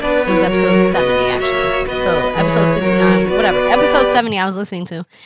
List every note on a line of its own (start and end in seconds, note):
0.00 0.46 B3
0.00 0.23 D4
0.00 0.50 B4
0.00 0.23 D5
0.26 0.48 E4
0.26 0.94 C#5
0.46 0.92 F#3
0.46 2.33 F#4
0.46 0.91 A#4
0.91 1.38 B3
0.91 1.38 B4
0.91 1.39 D#5
1.39 1.85 A#3
1.39 1.85 C#5
1.39 1.85 E5
1.85 2.33 B3
1.85 2.78 B4
1.85 2.34 D#5
2.33 2.78 E3
2.33 2.79 G#4
2.33 3.28 C#5
2.78 3.25 F#3
2.78 3.73 F#4
2.78 3.26 A#4
3.26 4.18 B3
3.26 4.18 B4
3.26 4.18 D5
3.73 4.18 G4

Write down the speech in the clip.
it was episode 70 actually. So episode 69, whatever. Episode 70 I was listening to.